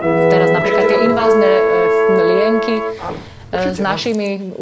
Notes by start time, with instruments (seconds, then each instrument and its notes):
0.00 tuba E3, trombone B3, horn G#4, trumpet E5
0.61 tuba G#3, trombone E4, horn B4
1.18 tuba A3, horn A4, trumpet C#5